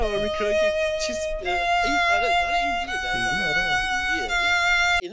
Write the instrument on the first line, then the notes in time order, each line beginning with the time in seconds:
violin
0.02 D#5
1.44 F5
2.87 F#5
4.29 F5